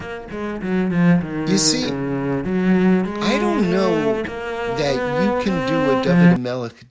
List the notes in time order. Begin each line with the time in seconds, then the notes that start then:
0.00 A#3
0.31 G#3
0.61 F#3
0.91 F3
1.21 D#3
1.85 C#3
2.44 F#3
3.04 G#3
3.63 A3
4.27 A#3
4.85 B3
5.46 C4
6.06 F3